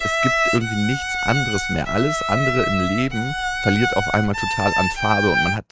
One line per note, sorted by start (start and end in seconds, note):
0.00 0.60 E5
0.60 1.84 F#5
1.85 3.09 E5
3.10 4.33 F#5
4.33 4.95 A5
4.95 5.57 G5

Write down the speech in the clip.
es gibt irgendwie nichts anderes mehr. Alles andere im Leben verliert auf einmal total an Farbe und man hat